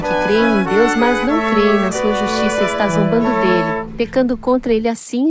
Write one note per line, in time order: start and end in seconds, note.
0.00 0.33 B3
0.00 0.32 D4
0.00 0.64 B4
0.00 0.67 G#5
0.33 0.67 C#4
0.33 0.64 E4
0.64 1.28 D4
0.64 0.96 F#4
0.64 0.97 A4
0.64 1.29 F#5
0.98 1.30 G#4
0.98 1.27 B4
1.27 1.91 A3
1.27 1.62 A4
1.27 1.91 C#5
1.27 1.91 E5
1.65 1.93 G4
1.91 2.24 B3
1.91 2.57 F#4
1.91 3.22 B4
1.91 3.18 D5
2.25 2.57 A3
2.57 2.88 G#3
2.57 3.87 E4
2.88 3.20 E3
3.20 3.84 A3
3.20 3.86 A4
3.20 3.84 C#5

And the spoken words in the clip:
que creem em Deus mas não creem na sua justiça está zombando dele, pecando contra ele assim